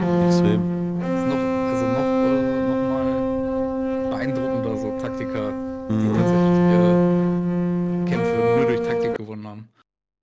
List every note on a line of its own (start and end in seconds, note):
0.00 1.02 F3
1.02 6.10 C4
6.16 8.14 F3
8.14 9.16 A#3